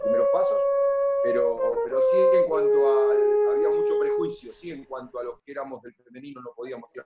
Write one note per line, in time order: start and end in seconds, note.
0.00 1.56 C#5
1.57 1.72 C5
1.73 1.89 A#4
1.91 2.50 C5
2.50 4.38 G#4